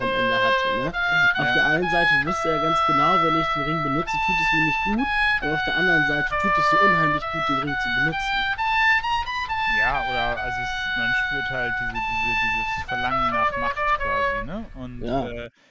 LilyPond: \new Staff \with { instrumentName = "oboe" } { \time 4/4 \tempo 4 = 133 c''2 f''4 fis''4 | gis''4 e''2.~ | e''4 a''2 gis''4 | fis''2 d''2 |
e''4 fis''4 g''4 a''4 | ais''8 b''8 a''4 g''4 fis''4~ | fis''2~ fis''8 a''4.~ | a''8 fis''8 e''8 d''8 cis''8 d''8 cis''4 | }